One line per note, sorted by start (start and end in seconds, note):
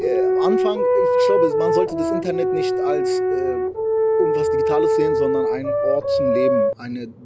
0.00 0.75 F#4
0.75 1.50 B4
1.50 1.88 A4
1.88 2.23 E4
2.23 3.73 F#4
3.74 5.62 A4
5.63 6.01 D5
6.01 6.73 C#5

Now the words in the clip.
äh, am Anfang, ich glaube, man sollte das Internet nicht als äh, irgendwas Digitales sehen, sondern einen Ort zum Leben, eine